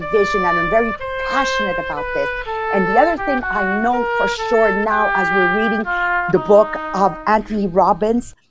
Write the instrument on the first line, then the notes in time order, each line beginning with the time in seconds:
oboe
0.00 D5
0.99 C5
1.95 B4
2.45 A4
3.17 G4
3.41 F#4
3.92 A#4
4.37 A4
4.89 G4
5.84 F4
6.34 D#4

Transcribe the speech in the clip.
vision and i'm very passionate about this. And the other thing i know for sure now as we're reading the book of anthony robbins